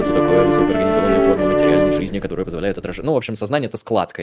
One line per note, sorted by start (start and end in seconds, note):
0.00 0.68 D3
0.00 1.04 D4
0.00 0.72 F4
0.00 0.67 D5
0.68 1.35 A3
0.68 1.05 A4
0.68 1.36 E5
1.04 1.37 C#4
1.04 1.37 G4
1.36 2.07 D3
1.36 2.05 D4
1.36 2.04 F#4
1.36 2.03 D5